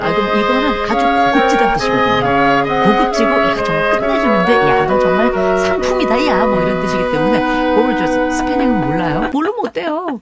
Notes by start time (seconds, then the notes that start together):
0.00 G#3 G#4 C5 D#5
0.88 C#4 C#5 F5
1.31 C4 A#4 G5
1.56 A#3
1.77 C4 G#4 D#5 G#5
2.21 C#4 C#5 F5
2.64 C4 D#5 F#5
3.11 C#4 C#5 E5
3.54 G#3 C5 D#5
3.99 C#4 C#5 E5
4.22 B3
4.44 A#3 F#4 F#5
4.87 B3 B4 D#5
5.31 F#3 A#4 E5
5.76 B3 B4 D#5
7.12 D#4 F#5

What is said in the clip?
아, 이거, 이거는 아주 고급지다는 뜻이거든요. 아. 고급지고, 야, 정말 끝내주는데, 야, 너 정말 상품이다, 야, 뭐 네. 이런 뜻이기 때문에, gorgeous. 스펠링은 몰라요? 모르면 어때요?